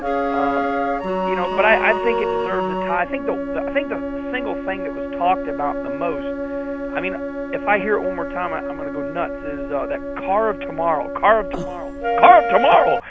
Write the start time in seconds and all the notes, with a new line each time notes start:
0.00 C#4 G#4 C#5 F5
0.99 F#3 F#4 A#5
1.49 G#3
2.01 A#3
2.49 F#3
2.99 C#4 F4 G#5
12.00 A#4 F5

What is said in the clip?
Um, you know, but I, I think it deserves a tie. I think the, the I think the single thing that was talked about the most. I mean, if I hear it one more time, I, I'm going to go nuts. Is uh, that car of tomorrow? Car of tomorrow? Car of tomorrow?